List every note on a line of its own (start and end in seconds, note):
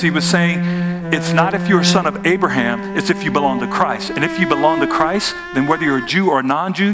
0.00 1.01 F3
1.01 1.50 E3
1.50 2.01 F3
2.04 4.06 G3
4.06 5.08 E4
5.08 6.09 F4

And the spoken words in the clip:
he was saying it's not if you're a son of Abraham, it's if you belong to Christ. And if you belong to Christ, then whether you're a Jew or a non Jew,